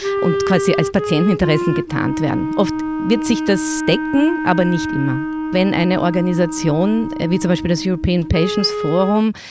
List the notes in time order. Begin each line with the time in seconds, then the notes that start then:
0.00 G4
0.93 G#4
1.38 F4
1.85 D#4
8.31 G#4